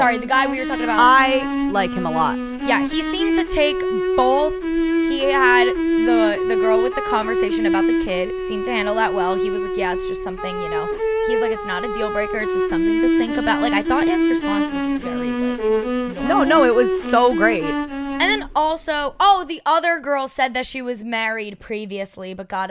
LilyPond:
\new Staff \with { instrumentName = "viola" } { \time 4/4 \tempo 4 = 104 b8 cis'8 dis'4 cis'4 b4~ | b8 cis'8 dis'8 e'8 fis'2 | e'4 fis'4 e'4 fis'4 | gis'8 fis'8 e'4 fis'2~ |
fis'2 gis'4 a'4 | gis'4. fis'8 e'4 d'4 | e'4 d'8 cis'8 b4 a8 b8 | cis'8 e'8 fis'8 b8 e'8 d'8 cis'4 | }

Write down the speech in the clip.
Sorry, the guy we were talking about. I like him a lot. yeah, he seemed to take both. He had the the girl with the conversation about the kid seemed to handle that well. He was like, "Yeah, it's just something, you know." He's like, "It's not a deal breaker. It's just something to think about." Like I thought his response was like very like normal. No, no, it was so great. And then also, oh, the other girl said that she was married previously but got